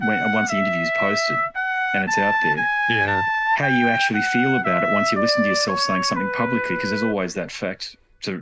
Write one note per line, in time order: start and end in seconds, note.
0.00 0.48 F#5
0.48 1.52 E5
1.54 2.06 F#5
2.06 2.56 A5
2.56 3.07 G#5
3.07 3.59 A5
3.61 4.12 G5
4.13 4.64 F#5
4.64 5.15 E5
5.15 5.67 D5
5.67 6.15 C#5
6.15 7.18 B4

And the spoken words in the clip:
when once the interview's posted and it's out there, Yeah. how you actually feel about it once you listen to yourself saying something publicly, because there's always that fact to,